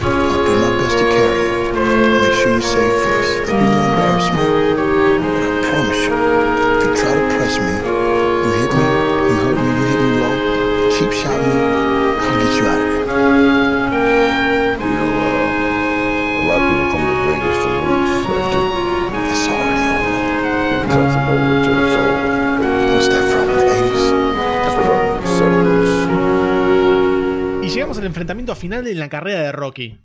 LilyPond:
<<
  \new Staff \with { instrumentName = "oboe" } { \time 4/4 \tempo 4 = 69 cis''2 c''4 cis''4 | dis''4. cis''8 c''4 ais'4 | gis'4 cis''2 c''4~ | c''4 dis''2 f''4 |
g''4 gis''2.~ | gis''4 ais''4 gis''4. fis''8 | f''2 fis''4 dis''4~ | dis''4 cis''8 b'8 ais'2 | }
  \new Staff \with { instrumentName = "viola" } { \time 4/4 gis'4 ais'4 c''4 ais'4~ | ais'4 gis'8 g'8 gis'2~ | gis'2 g'4 gis'4~ | gis'4. g'8 gis'2 |
ais'4 c''2 cis''4~ | cis''2. c''4 | gis'2 fis'2 | b'8 ais'8 gis'4 fis'2 | }
  \new Staff \with { instrumentName = "clarinet" } { \time 4/4 f'1 | ais4 dis'2.~ | dis'4 f'4 dis'2~ | dis'4 cis'4 dis'4 cis'4~ |
cis'4 dis'2 f'8 fis'8 | gis'8 f'8 fis'8 f'8 dis'8 cis'8 dis'4 | cis'2. b8 cis'8 | b4 cis'2. | }
  \new Staff \with { instrumentName = "double bass" } { \time 4/4 cis'8 c'8 ais4 a4 ais8 gis8 | g8 f8 dis4 gis4 ais4 | c'4 ais4 dis4 gis4~ | gis4 ais4 c'4 cis'4 |
ais4 gis2 cis'8 dis'8 | f'8 cis'8 fis4 gis2 | cis4 cis'4 ais4 b8 ais8 | gis8 fis8 f4 fis2 | }
>>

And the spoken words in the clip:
I'll do my best to carry you. Make sure you save face. There'll be no embarrassment. But I promise you, if you try to press me, you hit me, you hurt me, you hit me low, cheap shot me, I'll get you out of there. You know, uh, a lot of people come to Vegas to lose. I did. It's already over. Ain't nothing over till it's over. What's that from, the 80s? It's probably the 70s. Y llegamos al enfrentamiento final de la carrera de Rocky.